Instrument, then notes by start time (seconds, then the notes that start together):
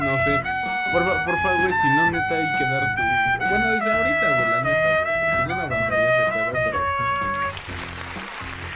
trumpet
0.00 E5
0.44 F#5
1.27 G#5
1.70 A5
2.12 F#5
2.96 G5
3.39 F#5
3.80 E5
4.64 D#5
5.04 E5
5.49 F#5
5.70 E5
5.90 D#5
6.30 E5
6.53 D#5
6.72 C#5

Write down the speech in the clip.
No sé. Porfa, porfa, güey, si no, neta, hay que darte... Bueno, desde ahorita, güey, la neta, güey. Porque yo no aguantaría ese pedo, pero...